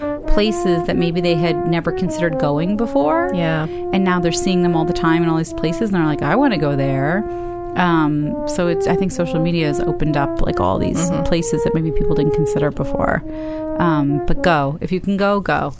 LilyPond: \new Staff \with { instrumentName = "horn" } { \time 4/4 \tempo 4 = 132 d'8 dis'8 f'4 fis'8 f'4. | fis'8 dis'8 c'8 cis'16 dis'16 cis'2 | f'1 | e'4 f'2.~ |
f'2 d'4 g'4 | c'4 f'4 e'4 f'8 dis'8 | cis'4 ais'4 gis'2 | cis'4 dis'2 f'8 cis'8 | }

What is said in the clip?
places that maybe they had never considered going before. Yeah. and now they're seeing them all the time in all these places, and they're like, I want to go there. Um, so it's I think social media has opened up like all these places that maybe people didn't consider before. Um, but go if you can go, go.